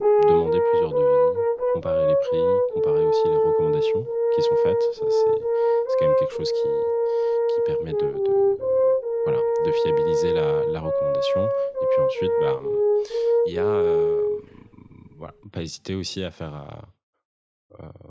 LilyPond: \new Staff \with { instrumentName = "horn" } { \time 4/4 \tempo 4 = 133 gis'4 ais'4 b'4 ais'8 b'8 | cis''4 b'4 a'2~ | a'4 ais'2 a'4 | ais'4 c''4 ais'2~ |
ais'4. gis'8 g'4 c''4 | ais'1 | cis''2 c''4 ais'4 | gis'4 ais'4 gis'2 | }